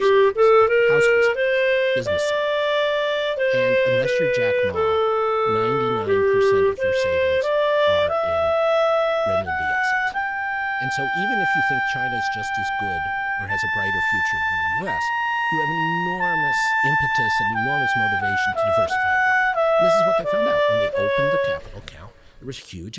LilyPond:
\new Staff \with { instrumentName = "clarinet" } { \time 4/4 \tempo 4 = 89 g'8 a'8 ais'4 c''4 d''4~ | d''4 c''4 b'4 a'4~ | a'4 g'4 c''4 d''4 | e''2 fis''4 g''4~ |
g''1 | a''2 ais''2 | a''2 g''4 fis''8 e''8 | fis''4 e''4 d''4 cis''4 | }